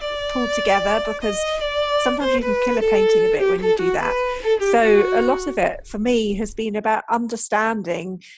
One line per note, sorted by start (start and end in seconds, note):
0.00 1.20 D5
1.21 1.59 D#5
1.59 2.19 D5
2.21 2.41 C5
2.41 2.79 B4
2.79 3.39 A4
3.39 3.59 G4
3.62 3.78 A4
3.78 3.98 F#4
3.99 4.39 B4
4.43 4.59 A4
4.59 4.79 G4
4.82 5.62 F#4